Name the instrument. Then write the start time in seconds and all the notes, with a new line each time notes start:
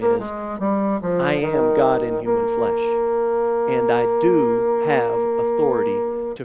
bassoon
0.00 A#3
0.18 G#3
0.59 G3
1.01 F3
1.40 D#3
2.25 A#3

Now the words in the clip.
is, I am God in human flesh and I do have authority to